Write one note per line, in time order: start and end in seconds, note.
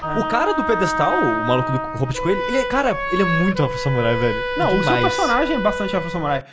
0.00 2.14 D#4
2.14 2.84 B4
2.84 3.55 C#5
3.55 6.40 B4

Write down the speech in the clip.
É. O cara do pedestal, o maluco do roupa de coelho, ele é, cara, ele é muito Afro Samurai, velho. Não, o seu Demais. personagem é bastante afro-samurai.